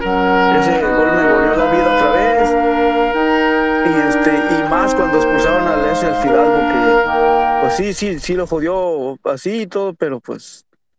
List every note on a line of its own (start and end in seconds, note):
0.00 0.80 F#3
0.00 0.80 C#4
0.00 0.78 A#4
0.00 0.80 F#5
0.80 1.19 B3
0.80 2.36 D#4
0.80 1.56 F#4
0.80 1.58 D#5
1.21 1.53 A#3
1.53 2.31 G#3
1.53 2.34 B4
1.53 3.13 F5
2.34 3.12 A#3
2.34 3.12 D4
2.34 4.70 A#4
3.12 6.22 D#4
3.12 3.91 D#4
3.12 5.47 G5
3.91 4.69 D4
4.70 5.10 C4
4.70 6.25 C5
5.11 5.47 A#3
5.47 6.25 G#3
5.47 7.05 F5
6.22 7.03 A#3
6.22 7.00 D4
6.22 7.81 A#4
7.02 7.81 D#3
7.02 7.80 A#3
7.02 7.83 G5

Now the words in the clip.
ese gol me volvió a la vida otra vez. Y este, y más cuando expulsaron al ese al Fidalgo que, pues sí, sí, sí lo jodió así y todo, pero pues